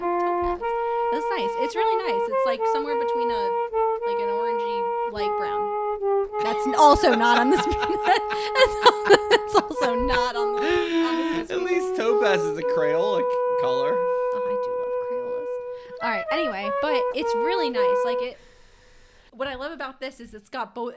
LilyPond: \new Staff \with { instrumentName = "saxophone" } { \time 4/4 \tempo 4 = 105 f'4 ais'2 a'8 ais'8 | c''8 a'8 ais'4. a'8 ais'4~ | ais'4 gis'4. g'8 gis'4~ | gis'1~ |
gis'4 b'4 gis'4 e'4 | fis'4 gis'4 b'2~ | b'1 | e''8 dis''8 cis''8 b'8 ais'4 b'4 | }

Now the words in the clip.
topaz. That's nice. It's really nice. It's like somewhere between a like an orangey light brown. That's also not on this. That's also not on the on the At least topaz is a Crayola color. Oh, I do love Crayolas. All right. Anyway, but it's really nice. Like it. What I love about this is it's got both.